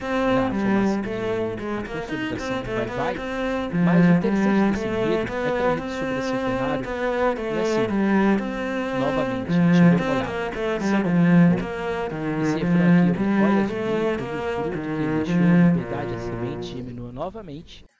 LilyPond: \new Staff \with { instrumentName = "cello" } { \time 4/4 \tempo 4 = 114 c'4 g4 a4 gis8 ais8 | dis'8 c'8 a8 b8 c'4 f4 | g4 a4 b4 c'4~ | c'4 b4 a4 g4 |
c'2 f4 c'8 ais8 | a8 g8 f4 ais4 dis4 | f4 g4 a4 ais4 | dis4 f4 ais,2 | }